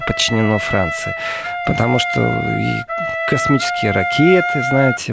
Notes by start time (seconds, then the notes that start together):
0.00 E5
1.43 F5
2.87 E5
3.59 F5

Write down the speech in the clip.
подчинено Франции. Потому что и космические ракеты, знаете,